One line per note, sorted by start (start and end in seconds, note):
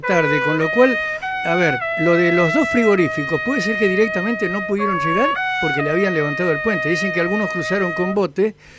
0.02 0.59 B4
0.59 1.18 D#5
1.21 1.80 F#5
1.80 2.96 E5
2.96 4.74 D#5
4.78 5.35 C#5
5.35 5.78 F#5
5.78 8.16 D#5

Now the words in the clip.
tarde, con lo cual a ver, lo de los dos frigoríficos, puede ser que directamente no pudieron llegar porque le habían levantado el puente. Dicen que algunos cruzaron con bote,